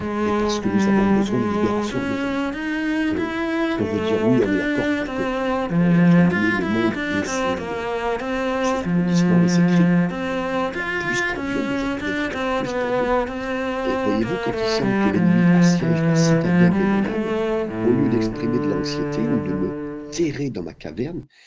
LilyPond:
\new Staff \with { instrumentName = "cello" } { \time 4/4 \tempo 4 = 95 gis4 g4 gis4 cis'4 | dis'4 e'4 a4 d'4 | c'4 f4 f'8 e'8 d'8 c'8 | ais4 c'4 f2 |
c'4 f'4 cis'4 d'8 c'8 | b4 c'4. ais8 a8 g8 | f4 e4 f8 g8 a4 | a,4 d2. | }